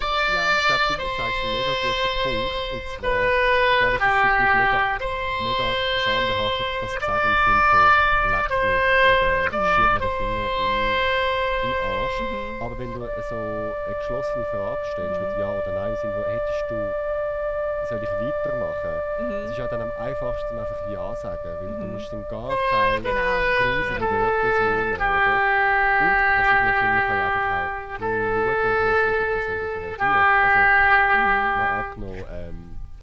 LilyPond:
\new Staff \with { instrumentName = "oboe" } { \time 4/4 \tempo 4 = 60 d''4 c''2 b'4 | g'4 c''2 d''4~ | d''8 c''4 d''8 c''2~ | c''4 d''2.~ |
d''1~ | d''2~ d''8 c''8 b'4 | a'4 g'2. | a'2 g'2 | }